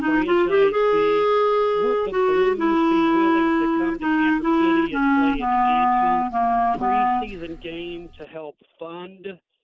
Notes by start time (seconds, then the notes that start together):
0.00 D#4
0.25 F4
0.48 G4
0.71 G#4
2.10 F#4
2.57 E4
3.99 D#4
4.41 E4
4.91 C#4
5.37 B3
6.30 A#3
6.78 B3